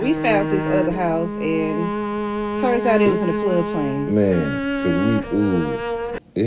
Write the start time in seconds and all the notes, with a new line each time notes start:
0.00 D#3
0.90 G#3
4.32 C#4
5.22 A#3